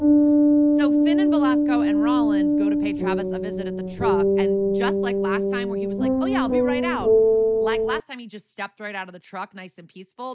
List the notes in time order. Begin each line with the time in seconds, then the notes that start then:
0.00 D4
2.99 F#3
4.00 G3
5.98 C4
6.49 B3
7.02 A3